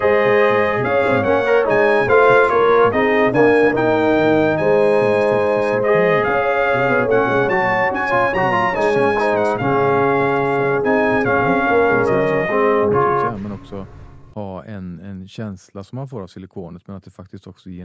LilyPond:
<<
  \new Staff \with { instrumentName = "trumpet" } { \time 4/4 \tempo 4 = 144 dis''2 f''4 fis''4 | gis''4 f''4 cis''4 dis''4 | gis''4 g''2 gis''4~ | gis''2 dis''4 f''4~ |
f''4 fis''4 a''4 gis''4 | ais''4 gis''4. fis''8 f''4~ | f''2 gis''4 f''4~ | f''4 dis''2 cis''4 | }
  \new Staff \with { instrumentName = "horn" } { \time 4/4 c''2 cis''2~ | cis''4 c''4 ais'4 gis'4 | ais'2. c''4~ | c''2. cis''4~ |
cis''1~ | cis''2 c''4 gis'4~ | gis'1 | ais'2 gis'2 | }
  \new Staff \with { instrumentName = "trombone" } { \time 4/4 gis'2. cis'8 ais'8 | dis'4 f'2 dis'4 | ais4 dis'2.~ | dis'2 gis'2~ |
gis'4 cis'4 fis'4. f'8 | fis'8 f'8 dis'8 cis'8 dis'4 cis'4~ | cis'2 dis'4 cis'4~ | cis'2 c'4 f'4 | }
  \new Staff \with { instrumentName = "tuba" } { \time 4/4 gis2 cis'8 c'8 ais4 | gis4 a4 ais4 c'4 | d'4 dis'4 dis4 gis4~ | gis2. cis'4~ |
cis'8 b8 a8 gis8 fis4 cis'4 | fis4 gis2 cis4~ | cis2 c'4 cis'8 c'8 | ais8 gis8 fis4 gis4 cis4 | }
>>